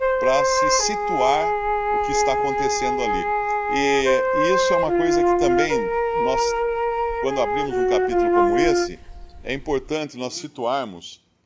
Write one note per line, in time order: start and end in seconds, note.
0.00 0.79 C5
0.79 4.04 G#4
4.04 4.85 C5
4.86 5.67 F4
5.68 7.26 A#4
7.26 7.66 G#4
7.68 8.08 F#4
8.09 8.90 F4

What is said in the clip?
para se situar o que está acontecendo ali. E, e, isso é uma coisa que também nós, quando abrimos um capítulo como esse, é importante nós situarmos